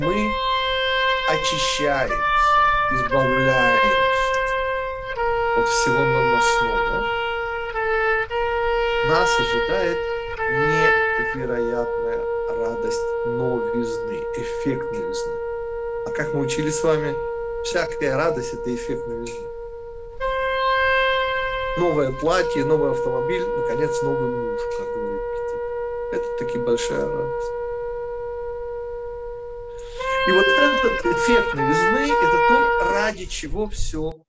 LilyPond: \new Staff \with { instrumentName = "oboe" } { \time 4/4 \tempo 4 = 58 c''2 d''4 c''4~ | c''4 ais'2~ ais'8 a'8 | ais'2 a'4 ais'4~ | ais'1~ |
ais'2.~ ais'8 c''8~ | c''4. ais'2~ ais'8~ | ais'1~ | ais'4 c''4 ais'8 a'8 ais'4 | }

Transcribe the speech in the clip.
мы очищаемся, избавляемся от всего наносного, нас ожидает невероятная радость новизны, эффект новизны. А как мы учили с вами, всякая радость– это эффект новизны. Новое платье, новый автомобиль, наконец, новый муж, как говорит Китик. Это таки большая радость. И вот этот эффект новизны– это то, ради чего все